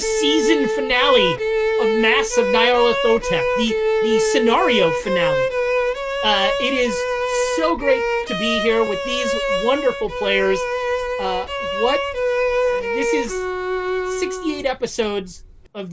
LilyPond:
\new Staff \with { instrumentName = "violin" } { \time 4/4 \tempo 4 = 131 a'2 b'4 a'4~ | a'4 b'4 cis''4 b'4 | a'2 b'4 c''4 | b'4 cis''2 b'4~ |
b'4 ais'4 dis''4 cis''4~ | cis''2 b'2~ | b'4 cis''4. b'4. | ais'4 fis'2. | }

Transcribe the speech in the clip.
season finale of Masks of Nyarlathotep, the, the scenario finale. Uh, it is so great to be here with these wonderful players. Uh, what this is 68 episodes of